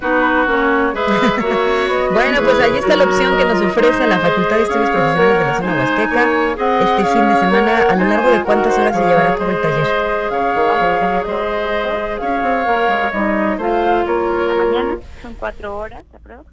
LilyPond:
<<
  \new Staff \with { instrumentName = "flute" } { \time 4/4 \tempo 4 = 128 b'4 cis''4 e''2 | dis''4 cis''2 dis''4~ | dis''2 f''4 fis''4 | gis''2 fis''4 f''4 |
fis''4 gis''4 fis''4 f''4 | dis''2 f''2 | dis''2 f''2 | dis''4 f''4 cis''2 | }
  \new Staff \with { instrumentName = "oboe" } { \time 4/4 fis'2 b'4 cis''4~ | cis''8 b'4. ais'2 | c''2 cis''2 | c''4 cis''4 dis''4 cis''4~ |
cis''4 c''4 ais'8 c''8 cis''4 | c''2 cis''2 | c''2 cis''2~ | cis''4 c''4 ais'2 | }
  \new Staff \with { instrumentName = "clarinet" } { \time 4/4 dis'4 cis'4 gis'4 fis'4~ | fis'4 gis'4 fis'4. f'8 | dis'4 gis'2 ais'4 | dis'2 gis'2 |
ais'4 dis'8 f'8 fis'4 gis'4~ | gis'1~ | gis'2. ais'4 | dis'4 f'2. | }
  \new Staff \with { instrumentName = "bassoon" } { \time 4/4 b4 ais4 gis4 ais4 | b4 e4 fis2 | gis2 cis'8 c'8 ais4 | gis4 ais4 c'4 cis'4 |
ais4 gis4 dis4 f8 fis8 | gis2 cis8 dis8 f8 fis8 | gis2 cis'8 c'8 ais8 gis8 | g4 a4 ais2 | }
>>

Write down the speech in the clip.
eso. bueno, pues ahí está la opción que nos ofrece la Facultad de Estudios Profesionales de la Zona Huasteca este fin de semana. ¿A lo largo de cuántas horas se llevará a cabo el taller? Vamos a tener dos grupos. el primer grupo va a ser en la mañana, son cuatro horas